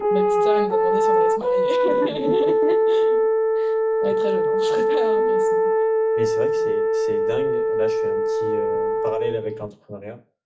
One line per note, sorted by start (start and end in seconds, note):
0.00 0.70 G#4
0.70 1.41 A4
1.41 2.12 B4
2.13 9.69 A4